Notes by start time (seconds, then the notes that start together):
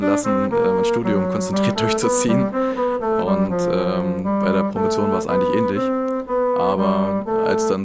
0.00 D4
0.23 C4
0.50 A#3
1.03 F#3
1.51 G3
1.74 A3
2.01 B3
2.27 G3
2.51 C4
2.74 B3
3.00 A3
3.25 G3
3.48 F3
4.23 G3
4.74 A3
5.26 B3
5.74 C4
6.27 B3
6.76 G3
7.24 A3